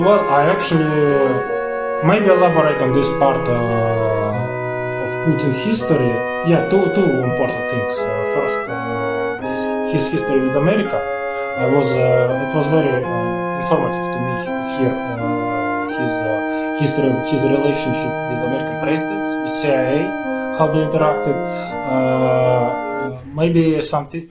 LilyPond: <<
  \new Staff \with { instrumentName = "trumpet" } { \time 4/4 \tempo 4 = 83 cis''2. dis''4 | cis''2 b'2 | dis''4 fis''4 dis''4 e''4 | fis''4 gis''2 f''4~ |
f''4 g''4 gis''2 | g''4 f''4 g''2~ | g''1~ | g''4 f''2. | }
  \new Staff \with { instrumentName = "horn" } { \time 4/4 gis'4 ais'8 b'8 cis''4 b'4~ | b'4 ais'4 fis'2 | b'4 cis''4 b'2 | ais'4 gis'4 c''4 cis''4~ |
cis''4 c''2.~ | c''4 ais'2.~ | ais'1 | c''2 ais'4. gis'8 | }
  \new Staff \with { instrumentName = "trombone" } { \time 4/4 f'4 fis'2 gis'4~ | gis'4 fis'8 e'8 dis'2 | fis'2. gis'4 | cis'4 dis'4 gis'2 |
ais'4 e'4 f'2 | e'4 f'4 dis'2~ | dis'1~ | dis'2 d'8 c'8 d'4 | }
  \new Staff \with { instrumentName = "tuba" } { \time 4/4 cis'4 fis8 gis8 ais4 gis8 fis8 | e4 fis4 b,2 | b4 ais4 b4 gis4 | ais4 c'4 gis4 cis'4 |
c'8 ais8 c'4 f2 | c'4 d'4 dis'2 | dis2 dis'4. d'8 | c'8 ais8 gis8 f8 ais2 | }
>>